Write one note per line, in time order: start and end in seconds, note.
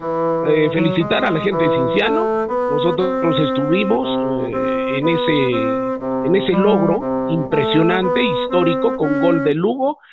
0.00 0.75 E3
0.75 0.98 F#3
0.98 1.48 G#3
1.50 2.00 E3
2.02 2.47 A3
2.47 2.97 B3
2.98 3.98 C4
4.00 4.50 C3
4.51 5.01 C4
5.01 5.50 B3
5.50 5.99 C4
5.99 6.49 C3
6.51 6.98 G3
6.98 7.48 C3
7.50 8.00 A3
8.00 8.48 B3
8.48 8.98 C4
9.00 9.50 C#4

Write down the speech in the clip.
Eh, felicitar a la gente de Cinciano. Nosotros estuvimos eh, en, ese, en ese logro impresionante, histórico, con gol de Lugo.